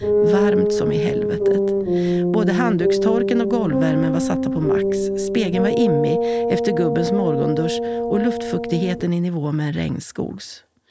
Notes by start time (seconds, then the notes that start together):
0.00 G#3
1.38 G3
1.85 F3
2.78 G3
3.69 C4
4.62 G3
5.52 A#3